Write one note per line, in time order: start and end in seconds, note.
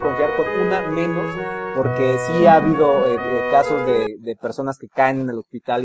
0.00 0.22 B3
0.00 0.42 F#4
0.00 1.35 B4
0.00 0.91 D#5
0.22 0.45 A#3
0.44 0.68 G#3
0.44 1.35 G#4
0.70 0.92 F#3
0.91 1.33 E3
0.91 1.82 C#5
1.33 1.79 F#3
1.33 3.64 F#4
1.33 1.80 A#4
1.82 2.27 B2
1.82 2.73 B4
1.82 2.72 D#5
2.27 2.73 B3
2.72 3.18 A#3
2.72 3.17 C#5
3.17 3.63 B3
3.17 4.07 B4
3.17 3.62 D#5
3.62 3.86 A#3
3.62 4.07 G#4
3.62 3.85 F5
3.86 4.07 G#3
3.86 3.97 F#5
3.99 4.07 G#5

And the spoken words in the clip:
confiar, con una menos, porque sí ha habido eh, eh, casos de, de personas que caen en el hospital